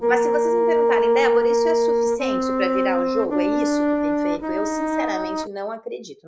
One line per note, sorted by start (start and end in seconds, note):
0.00 2.18 A#3
2.18 3.27 C4
3.29 4.38 D4
4.41 5.47 D#4